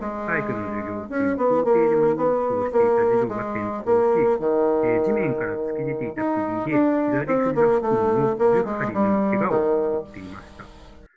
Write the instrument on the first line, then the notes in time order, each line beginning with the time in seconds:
bassoon
0.00 G#3
1.09 C#4
1.37 B3
1.64 A#3
2.16 B3
2.72 A#3
3.28 G#3
3.85 A#3
4.39 D#3
6.15 D#4
6.69 D4
7.26 C4
7.55 A#3
7.81 A3
8.38 A#3
8.64 G#3
8.93 G3
9.48 D#3